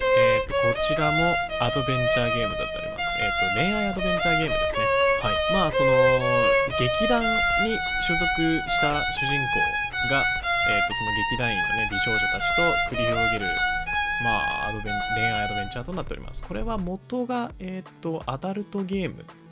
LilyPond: \new Staff \with { instrumentName = "violin" } { \time 4/4 \tempo 4 = 121 c''4 cis''8 dis''8 f''4 dis''4~ | dis''2 f''2 | dis''8 f''8 dis''8 cis''4 dis''4 c''8~ | c''8 cis''4 dis''4 f''4 fis''8~ |
fis''4. f''8 fis''8 gis''4. | fis''4 f''4 ais''4 gis''4 | fis''4 f''4 dis''8 f''8 fis''4 | gis''2 fis''2 | }